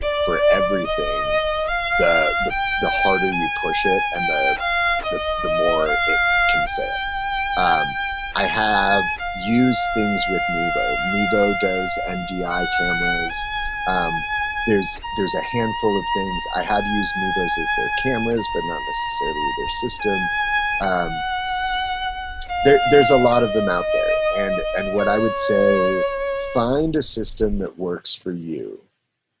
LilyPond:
\new Staff \with { instrumentName = "violin" } { \time 4/4 \tempo 4 = 72 d''4 dis''4 f''4 g''4 | gis''4 g''8 f''8 dis''4 f''4 | g''2 gis''4 f''4~ | f''2. fis''4 |
gis''2 ais''2 | gis''2 ais''2 | gis''4 fis''2 f''4 | dis''2 cis''2 | }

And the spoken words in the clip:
for everything, the the the harder you push it and the the, the more it can fail. Um, I have used things with Mevo. Mevo does NDI cameras. Um, there's there's a handful of things. I have used Mevos as their cameras, but not necessarily their system. Um, there, there's a lot of them out there, and and what I would say, find a system that works for you.